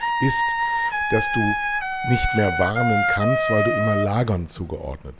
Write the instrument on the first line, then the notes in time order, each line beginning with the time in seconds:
trumpet
0.00 A#5
0.91 G#5
1.81 F#5
2.74 F5
3.19 D#5